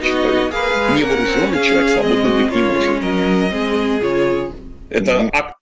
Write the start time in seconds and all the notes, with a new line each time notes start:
0.00 B3 D#4 F#4 D#5
0.49 A#3 G#4 B4 F5
0.73 G#3
0.98 A#3 C#4 A#4 F#5
1.26 C4
1.52 C#4 G#4 F5
1.98 G#3 C4 D#5
2.23 F#4
2.49 A#3 C#4 F4 C#5
2.77 G#3
3.01 F#3 A#4 D#5
3.49 G#3 C4 G#4
4.01 C#3 F4 C#5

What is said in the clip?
человек. Невооруженный человек свободным быть не может. Это ак-